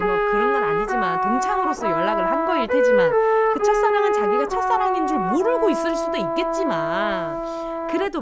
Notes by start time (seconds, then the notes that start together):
0.00 G#4
0.88 F#4
1.80 E4
2.69 B4
3.11 A4
3.58 G#4
4.50 F#4
5.38 E4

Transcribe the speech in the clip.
뭐 그런 건 아니지만 동창으로서 연락을 한 거일 테지만 그 첫사랑은 자기가 첫사랑인 줄 모르고 있을 수도 있겠지만 그래도